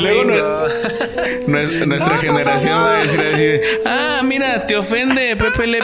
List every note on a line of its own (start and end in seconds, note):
0.00 0.55 G#3
0.58 1.13 A#3
1.13 1.66 B3
1.66 2.22 E3
2.25 2.78 B3
2.78 3.33 G#3
3.35 3.88 A3
3.88 4.43 B3
4.46 5.00 C#4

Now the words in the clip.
luego no- Nues- Nuestra Ah, generación va a decir así, ah, mira, te ofende Pepe Le